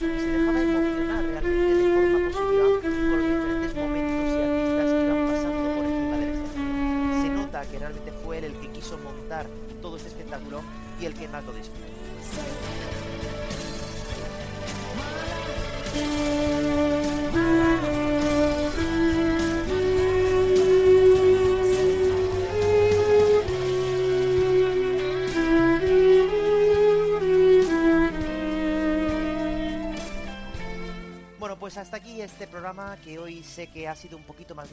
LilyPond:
\new Staff \with { instrumentName = "viola" } { \time 4/4 \tempo 4 = 64 e'4. f'4 g'8 e'4 | d'2. cis'4 | a1~ | a1~ |
a4 d'4. e'8 d'4 | e'4 fis'2. | gis'4 fis'2 e'8 fis'8 | gis'4 fis'8 e'8 dis'2 | }